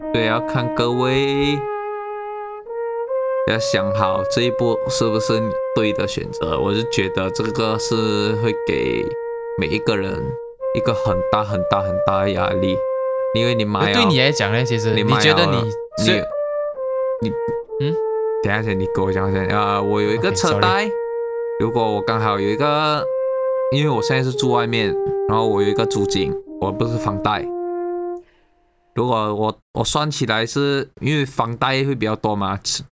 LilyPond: \new Staff \with { instrumentName = "horn" } { \time 4/4 \tempo 4 = 68 dis'4 gis'2 ais'8 c''8 | cis''4 c''2 ais'4~ | ais'1 | c''4 d''4 c''4. ais'8~ |
ais'2 dis''8 d''8 c''8 ais'8 | a'4 ais'2.~ | ais'2 c''4 ais'8 gis'8 | g'2 dis'4 f'4 | }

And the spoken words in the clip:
对要看各位要想好这一步是不是你对的选择。我是觉得这个是会给每一个人一个很大很大很大的压力，因为你买对你来讲呢，其实你你觉得你你你嗯，等一下先，你给我讲先啊、我有一个车贷如果我刚好有一个，因为我现在是住外面，然后我有一个租金，我不是房贷。如果我我算起来是因为房贷会比较多嘛，